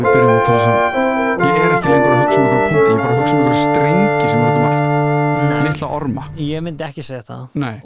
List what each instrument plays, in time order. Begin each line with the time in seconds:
0.00 tuba A3, trombone F4, horn C5, trumpet F5
0.27 trumpet G5
0.44 tuba A#3, horn D5
0.92 tuba C4, trombone E4, horn C5
1.15 horn A#4
1.36 tuba F3, trombone F4, horn A4, trumpet F5
1.81 tuba A#3, trombone D4, horn F4, trumpet D5
2.27 tuba G3, horn A#4, trumpet E5
2.71 tuba A3, trombone C#4, horn A4
2.97 trumpet F5
3.17 tuba D3, trombone D4